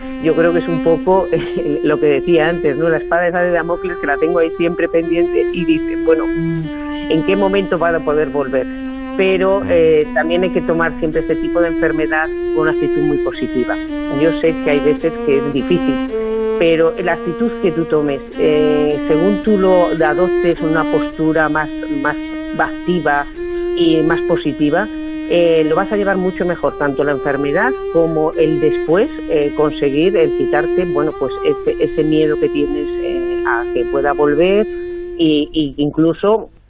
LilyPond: \new Staff \with { instrumentName = "viola" } { \time 4/4 \tempo 4 = 54 c'4 f'2 g'4~ | g'8 f'8 e'4 d'4 c'4~ | c'4 b4 e'4 f'4 | dis'8 d'8 c'8 ais8 c'8 a8 ais4~ |
ais8 c'8 d'8 dis'8 f'8 d'8 dis'4~ | dis'4 f'4 dis'2 | g'4. f'8 dis'4 f'4 | g'8 f'2.~ f'8 | }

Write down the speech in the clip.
yo creo que es un poco lo que decía antes, ¿no? La espada esa de Damocles que la tengo ahí siempre pendiente y dice, bueno, mm, ¿en qué momento va a poder volver? Pero mm. eh, también hay que tomar siempre este tipo de enfermedad con una actitud muy positiva. Yo sé que hay veces que es difícil, pero la actitud que tú tomes, eh, según tú lo adoptes una postura más, más activa y más positiva, eh, lo vas a llevar mucho mejor, tanto la enfermedad como el después eh, conseguir el quitarte, bueno, pues ese, ese miedo que tienes a que pueda volver y, y, incluso